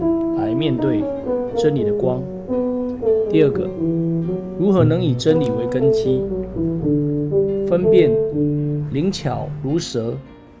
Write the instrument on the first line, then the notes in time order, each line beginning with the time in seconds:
tuba
0.00 E4
0.78 D#4
0.99 C#4
1.26 B3
1.53 A#3
1.76 G#3
2.00 F#3
2.48 B3
3.02 A3
3.25 G#3
3.53 F#3
3.77 E3
4.26 F#3
4.77 B2
5.29 B3
5.79 A3
6.03 G3
6.29 F#3
6.55 E3
6.81 D3
7.30 G3
7.82 A3
8.31 D3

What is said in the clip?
来面对真理的光？第二个，如何能以真理为根基，分辨灵巧如蛇，